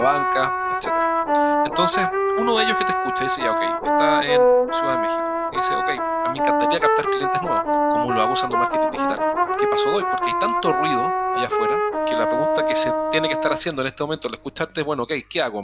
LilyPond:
\new Staff \with { instrumentName = "trombone" } { \time 4/4 \tempo 4 = 141 fis'2 e'4 d'4 | e'8 fis'8 g'4 fis'2 | e'4 d'4 b4 e'4~ | e'4 fis'4 e'4 d'4 |
a'8 g'8 fis'8 e'8 d'4 fis'4 | f'8 dis'8 cis'8 dis'8 f'16 fis'16 gis'4 fis'8 | f'4 fis'2 gis'4 | dis'1 | }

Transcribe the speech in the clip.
banca, etc. Entonces, uno de ellos que te escucha dice, ya, ok, está en Ciudad de México. Y dice, ok, a mí me encantaría captar clientes nuevos. ¿Cómo lo hago usando marketing digital? ¿Qué pasó hoy? Porque hay tanto ruido allá afuera que la pregunta que se tiene que estar haciendo en este momento al escucharte es, bueno, ok, ¿qué hago?